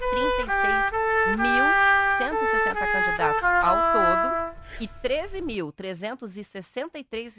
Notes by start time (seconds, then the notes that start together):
0.00 B4
0.47 G4
0.91 A4
1.37 G4
2.31 A4
2.74 G#4
3.20 A4
3.41 F4
3.64 E4